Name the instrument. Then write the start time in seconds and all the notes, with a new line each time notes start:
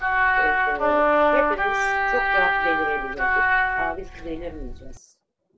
oboe
0.00 F#4
0.78 D4
1.56 G4
3.17 F#4